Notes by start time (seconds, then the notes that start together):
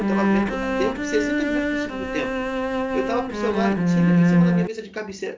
0.00 G3
0.49 C4
0.96 D4
1.89 C4
3.30 G#3
3.54 G3
3.75 F3